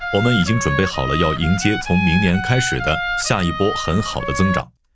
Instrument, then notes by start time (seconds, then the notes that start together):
oboe
0.00 F5
0.45 C#5
0.93 D#5
1.41 F5
1.60 F#5
1.85 G#5
2.33 F#5
2.78 F5
3.24 D#5
4.18 C#5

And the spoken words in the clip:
我们已经准备好了，要迎接从明年开始的下一波很好的增长。